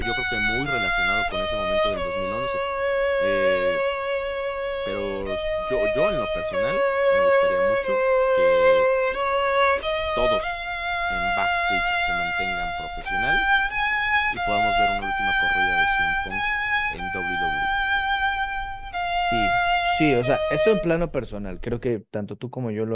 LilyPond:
\new Staff \with { instrumentName = "violin" } { \time 4/4 \tempo 4 = 92 fis''4 f''4 dis''4 cis''4~ | cis''1 | dis''2 cis''2 | c''2 cis''4 dis''4 |
f''1 | g''4 gis''4 f''4 g''4~ | g''4 gis''4 g''2~ | g''4 f''2 dis''4 | }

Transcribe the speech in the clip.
Yo creo que muy relacionado con ese momento del 2011. Eh, pero yo, yo en lo personal me gustaría mucho que todos en backstage se mantengan profesionales y podamos ver una última corrida de CM Punk en WWE. Sí, sí, o sea, esto en plano personal, creo que tanto tú como yo lo